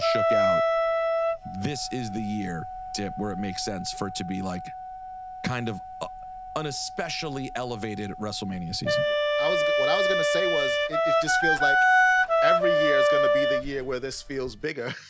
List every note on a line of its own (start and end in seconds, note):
0.00 1.36 E5
1.36 8.85 F#5
8.85 10.89 D5
10.91 11.25 E5
11.26 11.41 F#5
11.41 11.58 G5
11.59 12.27 F#5
12.28 12.60 E5
12.60 13.62 D5